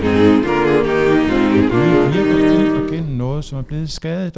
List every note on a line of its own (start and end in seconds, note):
0.00 0.42 G#2
0.00 0.44 C4
0.00 0.41 D#4
0.00 0.44 G#4
0.41 0.84 D3
0.41 1.28 A#3
0.41 0.84 F4
0.41 0.65 A#4
0.65 0.84 G#4
0.84 1.26 D#3
0.84 1.69 D#4
0.84 1.27 G4
1.27 1.69 G#2
1.27 1.70 C4
1.27 1.49 F4
1.51 1.60 G4
1.60 1.70 G#4
1.70 2.11 A#2
1.70 1.89 A#3
1.70 2.10 D4
1.70 2.12 F4
1.89 2.10 G#3
2.10 2.95 D#3
2.10 2.97 G3
2.10 2.94 D#4
2.10 2.98 D#4